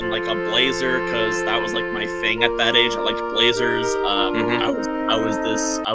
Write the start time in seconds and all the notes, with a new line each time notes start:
0.00 F3 F4 A4 C5
2.36 A#3 A#4 D5
3.51 D#4 G4 A#4
4.12 D4 F4
4.69 C4 D#4 D#5
5.28 A4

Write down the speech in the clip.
in like a blazer because that was like my thing at that age. I liked blazers. Um, Mhm. I was I was this I